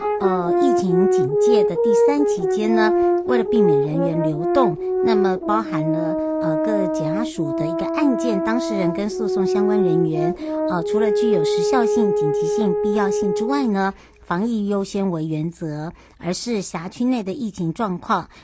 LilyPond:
\new Staff \with { instrumentName = "horn" } { \time 4/4 \tempo 4 = 139 gis'8 fis'8 f'4 fis'4 gis'4 | ais'4 gis'8 fis'8 f'4. fis'8 | gis'4 cis'8 dis'8 f'4 fis'4~ | fis'8 e'8 dis'2.~ |
dis'4 e'2.~ | e'4 fis'2~ fis'8 f'8 | dis'4 gis'2.~ | gis'1 | }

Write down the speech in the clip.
呃疫情警戒的第三期间呢。为了避免人员流动，那么包含了呃各检察署的一个案件当事人跟诉讼相关人员，呃除了具有时效性、紧急性、必要性之外呢，防疫优先为原则，而是辖区内的疫情状况，